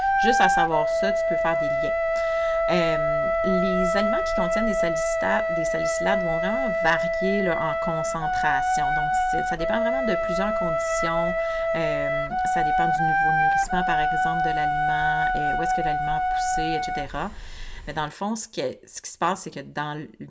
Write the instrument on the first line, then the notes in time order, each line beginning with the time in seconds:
flute
0.00 G5
0.69 E5
8.18 F#5
9.57 E5
12.29 F#5
12.97 G5
13.67 F#5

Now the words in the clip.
juste à savoir ça, tu peux faire des liens. Euh, les aliments qui contiennent des salicylates, vont vraiment varier en concentration. Donc, ça dépend vraiment de plusieurs conditions. Euh, ça dépend du niveau de mûrissement, par exemple, de l'aliment, et où est-ce que l'aliment a poussé, etc. Mais dans le fond, ce qui, se passe, c'est que dans,